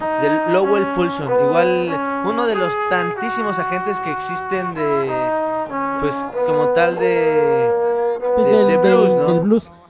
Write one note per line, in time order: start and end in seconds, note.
0.00 0.62 D#4
0.62 1.25 C#4
1.27 1.87 B3
1.87 2.50 C#4
2.54 3.16 G#4
3.16 4.74 F#4
4.75 5.07 E4
5.07 5.69 D#4
5.69 6.32 C#4
6.33 6.96 B3
6.97 8.19 A#3
8.19 9.45 B3